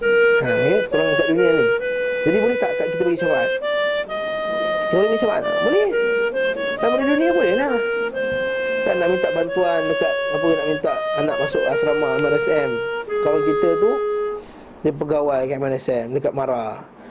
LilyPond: \new Staff \with { instrumentName = "clarinet" } { \time 4/4 \tempo 4 = 133 ais'4 b'4 cis''4 ais'4 | b'2. c''4 | d''4 dis''2. | d''4 ais'4 c''8 cis''8 dis''8 cis''8 |
c''4 ais'4 c''2~ | c''4 cis''2. | dis''4 cis''8 c''8 ais'2~ | ais'4 gis'2. | }